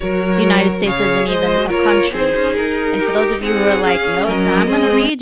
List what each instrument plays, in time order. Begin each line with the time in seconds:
0.00 cello F#3, viola F#4, violin A#4 C#5
0.82 cello C#3, viola G#4, violin C#5 F5
1.27 cello G#3, violin C5 D#5
1.53 viola F#4
1.67 cello A#3, viola F4, violin A#4 C#5
2.12 cello C4, viola D#4, violin G#4 C5
2.35 cello C#4
2.55 cello D#4, violin A#4
2.99 violin G4
3.40 cello C4, violin G#4 F#5
3.82 viola C#4, cello C#4, violin F5
4.25 cello F#3, violin A#4 D#5
4.67 cello G#3, viola C4, violin G#4